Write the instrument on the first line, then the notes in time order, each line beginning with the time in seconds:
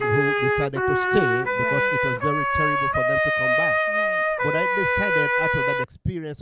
trumpet
0.00 G#4
0.75 F#4
1.45 B4
2.20 C#5
2.93 D#5
4.38 B4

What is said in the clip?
who decided to stay because Right. it was very terrible for them to come back. right. But I decided out of that experience